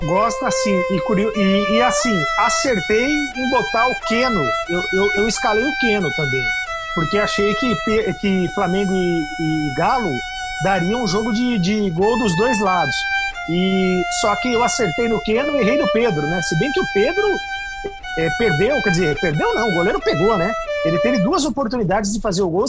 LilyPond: \new Staff \with { instrumentName = "violin" } { \time 4/4 \tempo 4 = 90 c''2 d''4 e''4 | fis''4 g''4 e''4 fis''4 | g''4 fis''4 e''2 | fis''1~ |
fis''2 a''4 g''4 | f''2. d''4 | g''2. fis''4 | g''8 fis''16 g''16 fis''4 e''4 d''4 | }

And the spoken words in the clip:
Gosta sim. E, e, e, assim, acertei em botar o Queno. Eu, eu, eu escalei o Queno também. Porque achei que, que Flamengo e, e Galo dariam um jogo de, de gol dos dois lados. E Só que eu acertei no Queno e errei no Pedro, né? Se bem que o Pedro é, perdeu, quer dizer, perdeu não, o goleiro pegou, né? Ele teve duas oportunidades de fazer o gol.